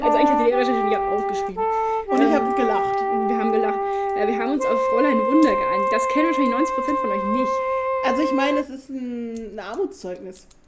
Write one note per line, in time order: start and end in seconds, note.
0.00 0.49 D4
0.49 1.51 G4
1.55 2.05 A4
2.05 4.58 G4
4.58 8.65 C5